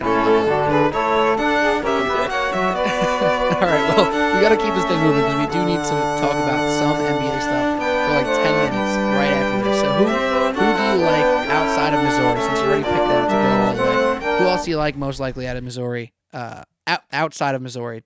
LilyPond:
<<
  \new Staff \with { instrumentName = "violin" } { \time 4/4 \tempo 4 = 131 a'4. b'8 cis''4 fis''4 | e''4 fis''8 e''8 d''2 | e''4 fis''4 e''2 | fis''1~ |
fis''4 g''4 fis''4 g''4~ | g''4 d''4 e''4 fis''4 | g''2 fis''4 e''4 | d''4 e''4 fis''4 g''4 | }
  \new Staff \with { instrumentName = "saxophone" } { \time 4/4 e'4 fis'8 gis'8 a'4. gis'8 | ais'8 b'8 cis''4 b'2 | a'1~ | a'1~ |
a'4 b'4 c''4 b'4~ | b'2 c''8 b'8 a'4 | b'4 a'2~ a'8 g'8 | f'4 ais'4 c''4 ais'4 | }
  \new Staff \with { instrumentName = "trombone" } { \time 4/4 cis'4 d'4 e'4 d'4 | g'4 fis'2. | e'4 d'4 cis'2 | d'1~ |
d'1~ | d'4 g'2 fis'8 e'8 | d'4 e'4 d'4 cis'4 | d'2 c'4 d'4 | }
  \new Staff \with { instrumentName = "cello" } { \time 4/4 a4 d4 a4 d'4 | cis'8 b8 ais8 fis8 b2 | cis'4 d'4 a2 | d1 |
d'4 b4 a4 g4~ | g2 c'4 d'8 c'8 | b4 cis'4 d'4 a4 | ais8 a8 g4 a4 ais4 | }
>>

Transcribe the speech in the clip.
and I loved all of it. you fucking dick. all right, well, we got to keep this thing moving because we do need to talk about some NBA stuff for like ten minutes right after this. So, who who do you like outside of Missouri? Since you already picked them to go all the way, who else do you like most likely out of Missouri, uh, out, outside of Missouri